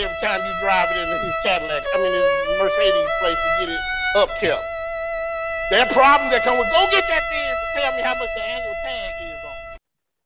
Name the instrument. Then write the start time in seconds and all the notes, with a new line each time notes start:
violin
0.02 E5
1.85 C#5
2.45 D5
3.06 E5
3.66 F#5
4.28 E5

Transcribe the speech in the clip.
every time you drive it in his Cadillac. I mean, his Mercedes place to get it upkept. There are problems that come with. Go get that Benz and tell me how much the annual tag is on.